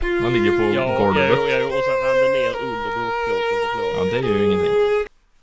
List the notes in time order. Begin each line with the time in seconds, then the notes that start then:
0.02 F4
0.86 A#4
1.69 C5
2.53 A#4
4.21 G#4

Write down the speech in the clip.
Den ligger på Ja, golvet. ja, ja, och sen rann det ner under bokplåten på flaket. Ja, det gör ju ingenting.